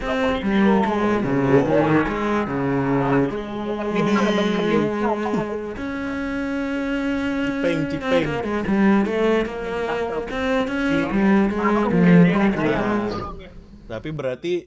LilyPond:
\new Staff \with { instrumentName = "cello" } { \time 4/4 \tempo 4 = 146 c'4 g4 gis4 cis4 | dis4 gis4 cis2 | gis1~ | gis2 cis'2~ |
cis'2.~ cis'8 c'8 | ais8 gis8 g4 a4 ais4~ | ais4 c'4 cis'4 g4 | gis4 f4 g8 dis8 gis4 | }